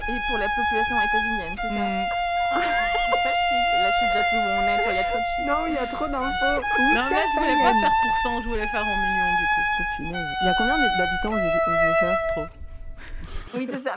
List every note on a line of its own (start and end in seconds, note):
0.00 1.56 G#5
1.57 6.19 F5
6.19 6.58 F#5
6.62 7.00 G#5
7.00 8.56 A5
8.58 10.12 G#5
10.12 11.29 F#5
11.31 12.48 E5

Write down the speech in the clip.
Et pour la population états-unienne, c'est ça? Mm. là, je suis, là, je sais déjà plus où on est. Il y a trop de chiffres. Non, il y a trop d'infos. Non, mais là, je voulais pas faire pour cent, je voulais faire en millions, du coup. Oh punaise. Il y a combien d'habitants aux USA Trop. Oui, c'est ça.